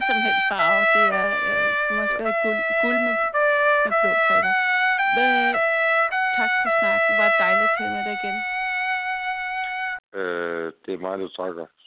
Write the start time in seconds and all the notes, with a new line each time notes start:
0.00 G5
0.57 E5
1.11 D5
2.24 E5
3.33 D5
3.90 E5
4.42 F#5
4.98 G5
5.53 E5
6.11 F#5
6.65 E5
7.76 F#5